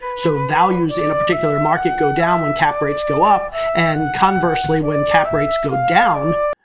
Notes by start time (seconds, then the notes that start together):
0.01 B4
0.89 D5
1.31 E5
1.75 F#5
2.19 E5
2.63 D5
3.51 E5
3.93 F#5
4.82 D5
5.24 E5
5.70 F5
6.13 D5